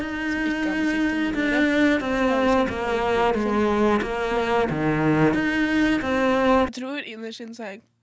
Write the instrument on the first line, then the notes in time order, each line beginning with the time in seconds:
cello
0.00 D#4
1.34 D4
2.00 C4
2.68 A#3
3.34 G#3
4.02 A#3
4.70 D#3
5.34 D#4
6.01 C4